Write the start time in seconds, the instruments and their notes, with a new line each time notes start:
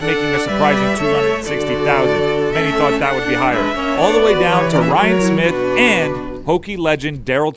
0.00 cello D4, viola A4, violin D5 F#5
0.47 cello G3, viola B4, violin E5
0.96 cello A3, viola A4, violin C#5
1.43 cello D3, viola F#4, violin A4 D5
2.52 cello A3, viola C#4, violin E5
3.02 cello D4, viola D4, violin F#5
3.51 cello G#3, violin B4 E5
3.74 cello A#3, viola C#4, violin C#5
3.98 cello B3, viola D4, violin D5
4.24 viola F#4, violin B4
4.47 cello E3, viola G4, violin C#5
4.70 viola C#4, violin A#4 D5
4.81 violin G#4 E5
4.95 cello F#3, viola F#4, violin A#4 C#5
5.20 viola E4
5.42 cello B2, viola D4, violin F#4 B4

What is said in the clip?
making a surprising 260,000. Many thought that would be higher. All the way down to Ryan Smith and Hokie legend Darryl